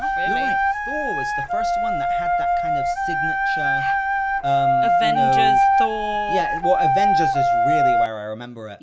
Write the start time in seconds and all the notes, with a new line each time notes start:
0.00 G5
0.72 G#5
1.48 F5
2.94 G5
4.41 F5
5.14 G5
5.86 G#5
6.61 G5
7.34 F5